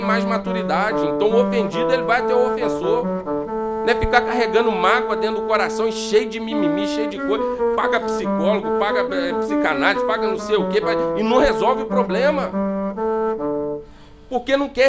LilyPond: \new Staff \with { instrumentName = "bassoon" } { \time 4/4 \tempo 4 = 139 g4 fis4 d4 g4 | e4 a4 d8 e8 fis8 d8 | a1~ | a2. d'4~ |
d'8 cis'8 b8 ais8 b8 a8 g4 | a8 b8 cis'8 a8 d'8 cis'8 b8 a8 | gis8 fis8 e4 a4. g8 | fis4 g4 a4 d4 | }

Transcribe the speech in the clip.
mais maturidade. Então o ofendido ele vai até o ofensor. Não é ficar carregando mágoa dentro do coração, cheio de mimimi, cheio de coisa. Paga psicólogo, paga é, psicanálise, paga não sei o quê, e não resolve o problema. Porque não quer